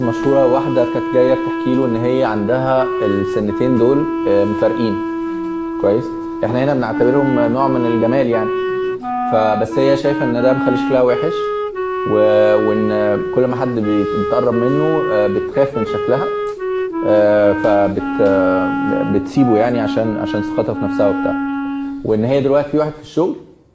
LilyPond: \new Staff \with { instrumentName = "clarinet" } { \time 4/4 \tempo 4 = 87 e'1 | fis'4 e'2.~ | e'2 d'4 e'4 | fis'4 b4 e'8 dis'8 cis'4 |
gis'4 fis'2. | gis'4 fis'4. gis'16 a'16 gis'4 | fis'8 e'8 dis'4 cis'2 | b8 cis'8 dis'4 cis'2 | }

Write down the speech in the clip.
المشهورة واحدة كانت جاية بتحكي له إن هي عندها السنتين دول آه، مفارقين. كويس. إحنا هنا بنعتبرهم نوع من الجمال يعني. فبس هي شايفة إن ده مخلي شكلها وحش و... وإن كل ما حد بيت- بتقرب منه آه، بتخاف من شكلها آه، فبت بتسيبه يعني عشان عشان ثقتها في نفسها وبتاع. وإن هي دلوقتي في واحد في الشغل